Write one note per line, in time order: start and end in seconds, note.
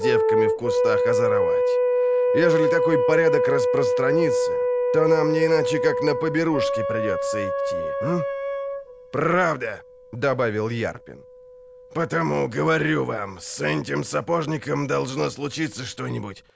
0.00 0.59 A4
0.63 6.50 B4
6.50 8.85 C#5
8.86 16.50 B4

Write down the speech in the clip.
девками в кустах озоровать. Ежели такой порядок распространится, то нам не иначе, как на поберушке придется идти. М? «Правда»,— добавил Ярпин. «Потому говорю вам, с этим сапожником должно случиться что-нибудь,